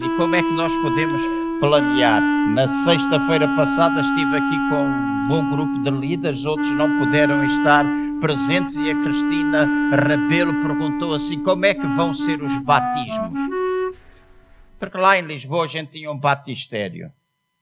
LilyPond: \new Staff \with { instrumentName = "clarinet" } { \time 4/4 \tempo 4 = 138 e'1 | d'2 cis'2~ | cis'1~ | cis'2. d'4~ |
d'2. cis'4 | d'1~ | d'2. cis'4 | d'8 cis'8 b4 a8 cis'8 fis'4 | }